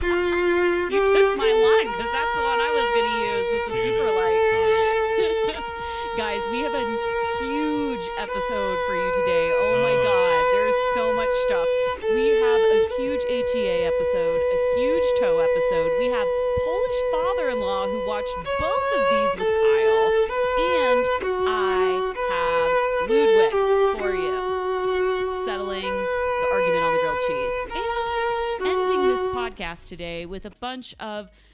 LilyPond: \new Staff \with { instrumentName = "violin" } { \time 4/4 \tempo 4 = 65 f'4 g'8 a'8 ais'2 | a'2 ais'2~ | ais'4 b'2.~ | b'4 a'4 b'2~ |
b'1 | cis''4 a'4 b'4 fis'4 | b'4 a'8 g'8 fis'2 | b'2 ais'4 fis'4 | }